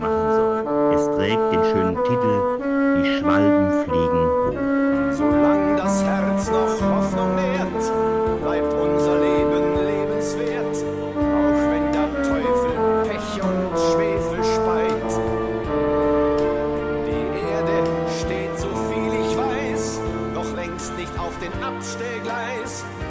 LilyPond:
\new Staff \with { instrumentName = "bassoon" } { \time 4/4 \tempo 4 = 93 a4 d4 a4 b4 | cis'4 d'4 b4 cis'4 | d'4 g4 a8 g8 fis4 | a4 d2.~ |
d4~ d16 d'4. cis'8 b8 a16~ | a16 gis8 fis8 e4 a4 a,8.~ | a,16 d2~ d8. e4~ | e4 a,2. | }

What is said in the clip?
machen soll. Es trägt den schönen Titel Die Schwalben fliegen hoch. Solang das Herz noch Hoffnung nährt, bleibt unser Leben lebenswert, auch wenn der Teufel Pech und Schwefel speit. Die Erde steht, so viel ich weiß, noch längst nicht auf den Abstellgleis.